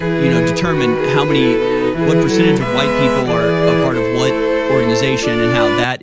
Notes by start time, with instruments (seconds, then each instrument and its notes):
0.00 cello E3, viola E4, violin G#4 B4
0.64 cello D#3, violin F#4, viola F#4
0.98 violin G#4
1.27 cello B2, viola E4, violin A4
1.63 viola D#4
1.93 cello E3, viola E4, violin G#4
2.26 cello F#3, violin A4
2.59 cello G#3, viola B3, violin B4 E5
3.25 cello E3, viola E4, violin G#4 D5
3.91 cello A3, violin A4 C5
5.21 cello D4, viola F4, violin D5
5.54 violin B4